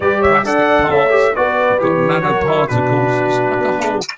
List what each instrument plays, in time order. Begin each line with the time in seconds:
0.00 tuba G3, trombone G4, horn B4, trumpet D5
0.19 horn C#5, trumpet E5
0.44 tuba D4, trombone A4, horn D5, trumpet F#5
0.89 tuba A3, horn C#5, trumpet E5
1.10 trombone G4
1.35 tuba B3, trombone F#4, horn B4, trumpet D5
1.78 tuba E3, trombone G4, trumpet C#5
2.22 tuba F#3, trombone F#4, horn A#4
2.46 trombone E4
2.67 tuba B2, trombone D4, horn F#4, trumpet B4
3.57 tuba B3
3.80 horn G#4